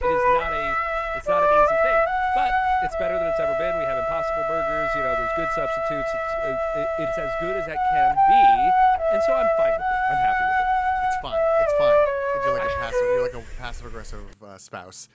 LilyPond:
\new Staff \with { instrumentName = "flute" } { \time 4/4 \tempo 4 = 144 b'4 e''2 d''4 | e''4 fis''2 e''4~ | e''1~ | e''1~ |
e''2~ e''8 fis''4 g''8~ | g''8 fis''4 e''2 fis''8~ | fis''2. e''4 | d''4 cis''2 b'4 | }